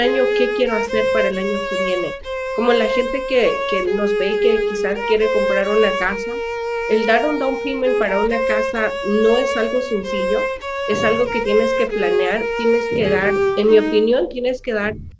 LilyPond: \new Staff \with { instrumentName = "violin" } { \time 4/4 \tempo 4 = 136 gis'4. ais'8 c''4 cis''4~ | cis''4 c''2~ c''8. cis''16~ | cis''8. gis'2~ gis'8 ais'8 c''16~ | c''8. cis''4 ais'2~ ais'16~ |
ais'4.~ ais'16 gis'8 ais'8 c''4 cis''16~ | cis''2~ cis''8. c''4~ c''16 | cis''4. ais'8 c''4 gis'4 | ais'4. gis'8 g'4 dis'4 | }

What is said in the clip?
año, ¿qué quiero hacer para el año que viene? Como la gente que, que nos ve y que quizás quiere comprar una casa, el dar un down payment para una casa no es algo sencillo, es algo que tienes que planear, tienes que dar, en mi opinión, tienes que dar